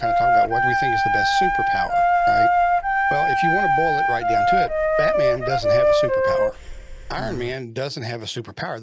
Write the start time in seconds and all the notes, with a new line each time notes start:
0.00 F5
0.49 G5
1.88 F5
2.82 G5
4.20 F5
4.67 D#5
5.12 D5
5.39 D#5
5.48 F5
5.61 D5
6.07 C5